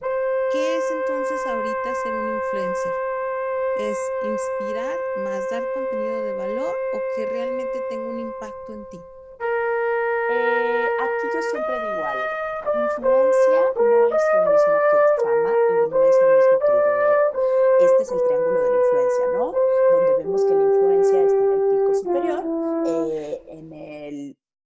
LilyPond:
\new Staff \with { instrumentName = "horn" } { \time 4/4 \tempo 4 = 83 c''1~ | c''1~ | c''1~ | c''4 ais'2. |
dis''4. d''8 c''4 ais'8 dis''8 | d''4 ais'4 c''4 d''4 | c''4 b'2 c''4 | g'2~ g'8 f'8 e'4 | }